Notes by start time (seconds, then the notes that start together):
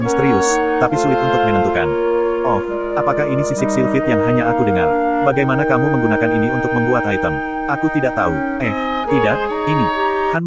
0.00 A#3 C#4 C#5 F#5
0.45 D#4
0.88 A3 F4 C5 F5
1.75 A#3 A#4 C#5
2.68 G#3 D5
3.54 G3 D#4 D#5
3.99 D#3
4.42 A#3 F5
4.86 D4
5.30 D#3 D#4 G5
7.72 D#4
8.19 C#4
8.61 C4 D#5 G#5
9.04 A#3 G#4 C#5
9.28 G#3 C5
9.48 D#4 C#5 A#5
9.94 G4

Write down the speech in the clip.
misterius, tapi sulit untuk menentukan. Oh, apakah ini sisik silfit yang hanya aku dengar? Bagaimana kamu menggunakan ini untuk membuat item? Aku tidak tahu. Eh, tidak, ini. Han